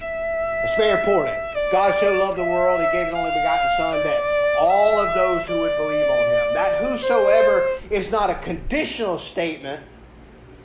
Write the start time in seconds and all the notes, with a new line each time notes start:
0.00 E5
1.54 D5
2.37 E5
3.14 F5
3.92 D5
4.69 E5
5.47 D5
7.01 C5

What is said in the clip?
It's very important. God so loved the world, He gave His only begotten Son that all of those who would believe on Him. That whosoever is not a conditional statement.